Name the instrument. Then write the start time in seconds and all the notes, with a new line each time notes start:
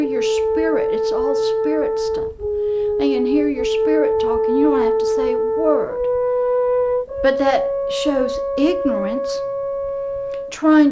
horn
0.00 A4
2.39 G#4
3.54 A4
5.88 B4
7.07 C#5